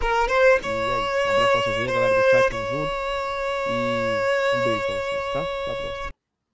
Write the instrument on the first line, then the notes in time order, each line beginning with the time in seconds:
violin
0.01 A#4
0.28 C5
0.62 C#5
1.88 C5
2.51 C#5